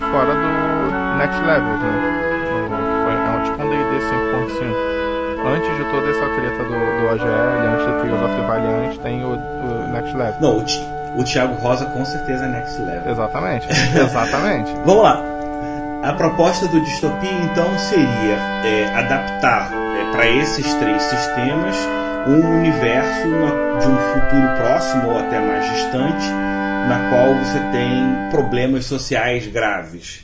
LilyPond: <<
  \new Staff \with { instrumentName = "flute" } { \time 4/4 \tempo 4 = 67 a'2 b'4 a'4 | cis''4 b'4 cis''2 | d''4 e''4 fis''2~ | fis''1~ |
fis''2 a''4 g''4~ | g''2. fis''4 | e''2 d''4 e''4 | fis''4 g''2. | }
  \new Staff \with { instrumentName = "oboe" } { \time 4/4 e'4 fis'4 gis'4 e'4 | a'4 b'4 a'4. g'8 | fis'4 b'8 a'2~ a'8~ | a'1~ |
a'2. b'4~ | b'2 cis''4 a'4 | b'4 a'4. g'4. | a'4 b'2. | }
  \new Staff \with { instrumentName = "clarinet" } { \time 4/4 cis'4. d'4 e'8 cis'4 | e'1 | d'4. cis'8 d'2~ | d'1~ |
d'1~ | d'2 e'4 d'4~ | d'4 c'4 d'4 c'4~ | c'4 d'2. | }
  \new Staff \with { instrumentName = "bassoon" } { \time 4/4 a8 gis8 fis4 e4 a,4 | a4 gis4 a4. ais8 | b8 a8 g8 a8 d2~ | d1 |
d'2 fis4 g4~ | g2 a4 d'4 | gis4 a4 b4 c'4 | a4 g2. | }
>>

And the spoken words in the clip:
fora do Next Level, né? No, que foi é um, tipo um D&D 5.5. Antes de toda essa treta do, do OGL, antes do Tales of the Valiant, tem o, o Next Level. Não, o Thiago Rosa com certeza é next level. Exatamente, exatamente. Vamos lá. A proposta do Distopia, então, seria é, adaptar para esses três sistemas um universo na- de um futuro próximo ou até mais distante, na qual você tem problemas sociais graves,